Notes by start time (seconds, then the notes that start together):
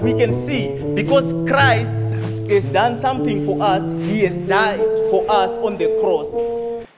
0.00 A2
0.27 B2
0.52 C#3
0.80 D3
1.04 E3
1.58 A2
2.62 C#3
3.15 D3
3.64 E3
4.22 F3
4.45 G3
4.76 A3
5.27 A#3
5.78 A3
6.32 A#3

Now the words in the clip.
we can see because Christ has done something for us, he has died for us on the cross.